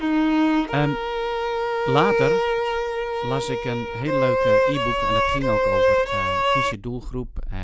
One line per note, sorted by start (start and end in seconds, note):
0.00 0.67 D#4
0.67 4.04 A#4
4.06 4.73 C5
4.73 5.41 C#5
5.41 6.06 C5
6.06 6.73 C#5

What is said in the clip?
Um, later las ik een heel leuke e-book en dat ging ook over uh, kies je doelgroep,